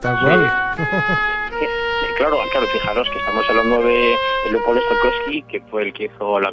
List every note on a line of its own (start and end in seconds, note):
0.02 0.76 F#4
0.76 1.51 G#4
1.51 2.25 A#4
2.25 3.01 C5
3.04 3.79 C#5
3.79 4.55 C5
4.55 5.31 A#4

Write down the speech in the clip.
tal cual. Claro, claro, fijaros que estamos hablando de Leopoldo Stokowski, que fue el que hizo la